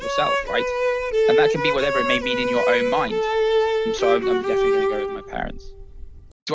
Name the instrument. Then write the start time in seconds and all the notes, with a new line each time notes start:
violin
0.00 C#5
0.46 B4
1.11 A4
1.55 B4
1.79 C#5
2.20 B4
3.09 A4
3.99 G4
4.21 F#4
4.43 G4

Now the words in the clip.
yourself, right? And that can be whatever it may mean in your own mind. And so I'm, I'm definitely going to go with my parents. Do